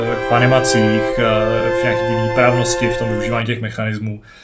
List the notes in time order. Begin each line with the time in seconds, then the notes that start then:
0.00 E4 G4 C5 G5
1.12 F4 A5